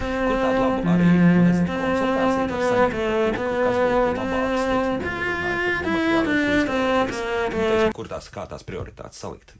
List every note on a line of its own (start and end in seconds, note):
0.00 0.83 C4
0.83 1.66 F3
1.67 2.48 C4
2.48 2.90 B3
2.92 3.33 A3
3.36 4.16 B3
4.16 4.99 C4
5.03 5.83 F4
5.83 6.25 E4
6.25 6.67 D4
6.67 7.08 C4
7.09 7.51 A#3
7.52 7.92 A3